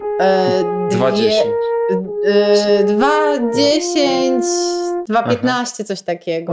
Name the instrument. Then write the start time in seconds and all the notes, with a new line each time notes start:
horn
0.00 G#4
1.36 A#4
2.04 G#4
3.38 A#4
3.71 F4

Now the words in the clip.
e, dwie, 2,10. e, 2,10, 2,15, coś takiego.